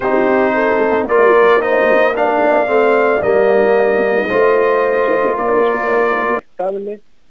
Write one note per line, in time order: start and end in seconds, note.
0.00 1.07 C4
0.00 1.09 D#4
0.00 0.53 G4
0.00 1.06 C5
0.54 1.07 A4
1.07 2.67 A#3
1.07 1.60 F4
1.07 1.60 A#4
1.07 1.61 D5
1.60 2.14 D#4
1.60 2.14 C5
1.60 2.15 D#5
2.15 2.66 D4
2.15 4.28 D5
2.15 3.22 F5
2.66 3.21 A3
2.66 3.20 C4
3.21 4.28 G3
3.21 4.28 A#3
3.21 5.36 D#5
4.28 5.37 A3
4.28 6.39 F4
4.28 5.34 C5
5.34 6.39 A#3
5.34 6.39 A#4
5.34 6.39 D5